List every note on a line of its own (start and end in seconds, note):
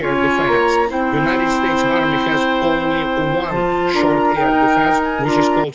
0.00 0.45 C#4
0.00 0.87 F4
0.00 0.88 C#5
0.00 0.45 G#5
0.46 0.90 A#3
0.46 0.90 A#5
0.88 3.50 C4
0.88 3.49 E4
0.88 3.93 C5
0.88 3.48 G5
3.48 3.92 F3
3.48 4.36 F4
3.48 3.92 A5
3.92 4.36 D4
3.92 5.64 A#4
3.92 4.35 A#5
4.35 5.22 D#4
4.35 5.26 D#4
4.35 5.00 G5
5.03 5.24 G#5
5.24 5.64 D4
5.24 5.64 F4
5.24 5.64 A#5